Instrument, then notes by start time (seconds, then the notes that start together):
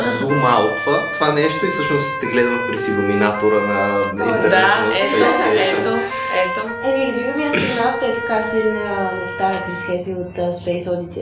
trumpet
0.00 B4
0.29 C5
0.55 D5
1.41 C5
2.23 B4
2.76 G4
3.33 C5
4.17 A#4
4.98 C5
5.55 G4
6.09 C5
6.67 A#4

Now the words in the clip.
зум аутва това нещо и всъщност те гледаме през иллюминатора на, на О, International Да, ето, Space ето, ето. Еми, любимия ми астронавт е така свири на, на китара Крис Хетви от Space Oddity,